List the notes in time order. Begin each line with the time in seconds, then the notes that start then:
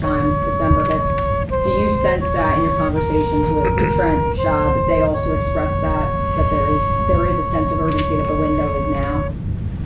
0.00 C#5
1.49 C5
2.18 C#5
2.92 A#4
4.36 C5
5.11 C#5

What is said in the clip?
time, December hits. Do you sense that in your conversations with Trent, Shad, that they also express that, that there is, there is a sense of urgency that the window is now?